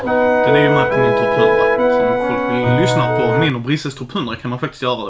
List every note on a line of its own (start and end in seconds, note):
0.00 0.45 B3
0.00 3.04 B4
0.00 0.90 F#5
0.06 0.88 D#4
0.45 0.88 A3
0.88 1.34 G#3
0.88 2.19 E4
0.88 1.77 G#5
1.35 1.76 A3
1.76 2.63 B3
1.76 3.50 F#5
2.20 2.61 C#4
2.61 3.50 B2
2.61 3.48 D#4
3.06 3.49 A4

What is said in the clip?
Den är ju med på min topp 100. Så om folk vill lyssna på min och Brisses topp 100 kan man faktiskt göra